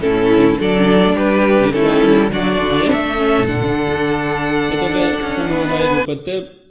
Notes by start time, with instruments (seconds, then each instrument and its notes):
0.00 cello A2, viola C#4, violin E4 A4
0.58 cello F#3, viola D4, violin A4 D5
1.13 cello G3, violin G4 B4
1.71 cello A3, viola C#4, violin E4 A4
2.03 cello G3
2.31 cello F#3, viola D4, violin F#4 D5
2.57 cello D3
2.87 cello A3, violin A4 E5
3.16 viola C#4
3.45 cello D3, viola D4, violin F#5
4.91 cello D4
5.21 cello C#4
5.49 cello B3, violin B4
5.78 violin G#5